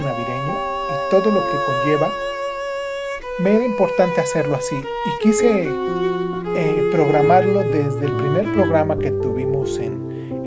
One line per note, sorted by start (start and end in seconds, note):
0.00 3.20 C#5
3.22 4.82 B4
4.82 5.20 A#4
5.20 5.60 G#4
5.64 6.43 F#4
6.43 8.01 G#4
8.01 8.41 F#4
8.44 8.84 E4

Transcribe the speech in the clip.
navideño y todo lo que conlleva. Me era importante hacerlo así y quise eh, programarlo desde el primer programa que tuvimos en,